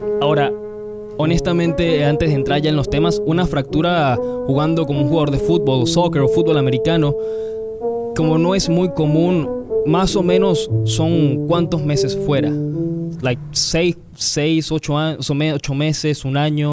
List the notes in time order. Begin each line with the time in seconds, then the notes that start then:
0.00 G#3
1.23 C#3
1.65 C#4
1.86 C4
2.02 A#3
2.25 G#3
2.47 F#3
2.85 G#3
3.27 C#3
3.70 F#3
4.12 B3
4.51 C#4
4.94 D4
5.34 G#3
5.76 E3
6.17 A3
7.81 A#3
8.19 B3
8.63 C#4
9.03 D4
9.26 C#4
9.43 B3
9.69 A3
9.87 G3
10.09 E3
10.26 A3
10.69 A2
11.10 D3
11.52 F#3
11.93 G3
12.34 D3
12.72 E3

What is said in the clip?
Ahora, honestamente, antes de entrar ya en los temas, una fractura jugando como un jugador de fútbol, soccer o fútbol americano, como no es muy común, más o menos son cuántos meses fuera. Like seis, seis ocho, años, ocho meses, un año.